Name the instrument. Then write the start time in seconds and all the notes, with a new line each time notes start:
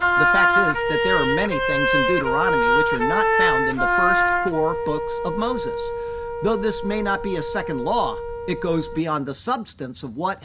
oboe
0.00 F4
0.73 A#4
1.50 C5
2.24 A#4
2.98 A4
3.77 F4
4.51 A#4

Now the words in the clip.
the fact is that there are many things in Deuteronomy which are not found in the first four books of Moses. Though this may not be a second law, it goes beyond the substance of what